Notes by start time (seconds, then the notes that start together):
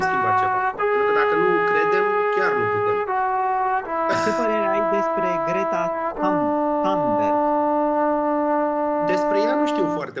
0.00 F#4
0.79 G#4
3.07 F#4
3.85 E4
6.17 D4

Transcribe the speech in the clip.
schimba ceva. Pentru că dacă nu credem, chiar nu putem. Ce părere ai despre Greta Thunberg? Despre ea nu știu foarte